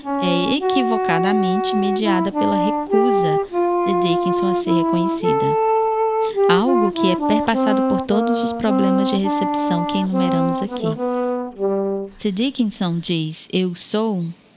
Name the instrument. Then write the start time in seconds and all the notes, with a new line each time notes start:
saxophone
0.00 C#4
0.57 F#4
2.01 E4
2.29 D4
2.87 G4
3.48 F4
4.62 E4
5.19 A4
6.32 G4
6.62 F4
6.92 E4
7.18 D4
7.50 C4
8.06 A#3
8.64 C4
9.20 D4
10.09 C4
10.67 B3
10.79 A3
10.95 B3
11.52 G3